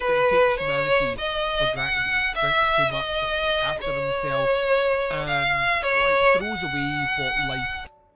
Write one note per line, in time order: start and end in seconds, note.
0.00 0.57 B4
0.57 1.15 C#5
1.18 1.76 D#5
1.76 2.34 F#5
2.35 2.91 E5
2.91 3.78 D#5
3.80 5.26 C#5
5.26 5.83 F5
5.83 6.40 C#5
6.40 7.85 F#5